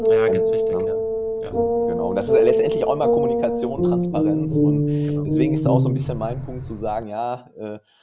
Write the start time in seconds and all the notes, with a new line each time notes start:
0.00 A3
1.53 A#3
2.26 A3
3.01 A#3
3.77 F3
4.11 D#3
4.52 D3
5.26 D#3
5.64 C3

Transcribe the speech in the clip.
Ja, ganz wichtig, ja. Ja. Genau. Und das ist letztendlich auch immer Kommunikation, Transparenz. Und genau. deswegen ist auch so ein bisschen mein Punkt zu sagen, ja, äh,